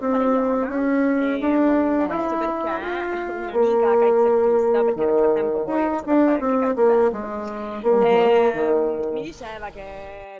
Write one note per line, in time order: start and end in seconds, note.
0.00 0.68 C4
0.68 1.39 C#4
1.40 2.09 D4
2.09 2.81 E4
2.81 3.52 F4
3.52 4.95 A#3
4.95 5.66 D#3
5.66 6.02 D#4
6.06 6.39 D4
6.39 6.75 C4
6.75 7.11 A#3
7.12 7.82 G#3
7.82 8.53 A#3
8.53 9.24 D#3